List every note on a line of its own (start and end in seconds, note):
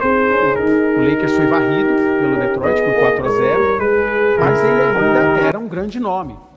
0.00 0.30 C4
0.00 4.36 D#4
0.00 1.17 G#4
0.00 0.55 C5
0.30 0.59 C#4
0.55 2.32 D#4
0.55 2.59 A#4
1.17 2.62 G4
2.32 2.62 C#4
2.62 2.93 B3
2.62 3.20 G#4
2.62 3.20 D#5
2.94 3.22 A#3
3.22 3.51 G#3
3.22 3.80 A#4
3.22 3.79 C#5
3.52 3.77 G3
3.77 4.35 G#3
3.77 4.95 G#4
3.77 4.37 B4
4.36 4.96 C#3
4.36 4.95 E4
4.36 5.52 A#4
4.95 5.52 D#3
4.95 5.39 D#4
4.95 5.52 G4
5.39 5.52 C#4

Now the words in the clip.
O, o Lakers foi varrido pelo Detroit por 4 a 0, mas ele ainda era um grande nome.